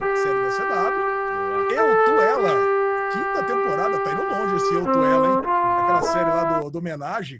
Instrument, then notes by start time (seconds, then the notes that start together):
trombone
0.01 G4
1.76 A4
2.36 G4
4.84 C4
5.43 F4
6.04 E4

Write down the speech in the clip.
série da CW. Boa. Eu, Tu, Ela. Quinta temporada, tá indo longe esse Eu, Tu, Ela, hein? Aquela uhum. série lá do, do Homenagem.